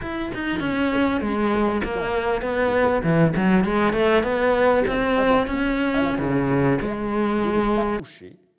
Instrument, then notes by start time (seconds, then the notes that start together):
cello
0.01 E4
0.34 D#4
0.60 C#4
1.21 G#3
1.83 A#3
2.41 B3
3.03 E3
3.36 F#3
3.64 G#3
3.92 A3
4.23 B3
4.87 C4
5.47 C#4
6.18 C#3
6.81 G#3